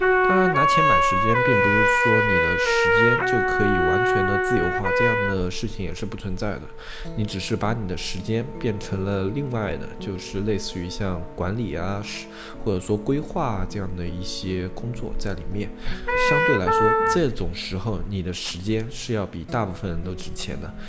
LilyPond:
\new Staff \with { instrumentName = "trumpet" } { \time 4/4 \tempo 4 = 112 fis'4 cis''4. b'4.~ | b'4 ais'4 fis'2~ | fis'4 b'4 a'2~ | a'1~ |
a'1~ | a'1~ | a'1~ | a'2 b'4 a'4 | }